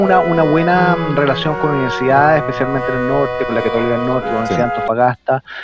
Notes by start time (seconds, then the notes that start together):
0.00 G#3 B3 B4 E5
0.36 F#3 D#5
0.72 E3 G#4 C#5
1.42 F#3 F#4 A#4
2.11 B2 B4 D#5
2.79 B3
3.49 A#3
4.21 G#3 G#4 F5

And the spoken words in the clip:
una, buena relación con universidades, especialmente en el norte, con la Católica del Norte, con la Universidad de Antofagasta,